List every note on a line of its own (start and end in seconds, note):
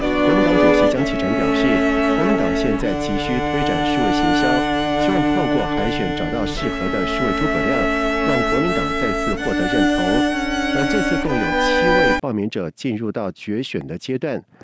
0.00 0.92 B3
0.00 0.95 D4
0.00 0.49 F#4
0.00 0.94 D5
0.49 0.95 G#4
0.92 2.79 A3
0.92 2.82 C#4
0.92 11.26 A4
0.92 2.83 E5
2.80 6.55 D3
2.80 6.57 D4
2.80 6.56 F#5
6.56 9.39 A3
6.56 9.39 C#4
6.56 9.37 E5
9.37 10.32 D4
9.37 12.20 D4
9.37 11.24 F#5
10.32 11.25 C#4
11.25 12.19 B3
11.25 12.20 B4
11.25 12.20 G5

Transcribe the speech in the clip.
国民党主席江启臣表示，国民党现在急需推展数位行销。希望透过海选找到适合的数位诸葛亮，让国民党再次获得认同。而这次共有七位报名者进入到决选的阶段，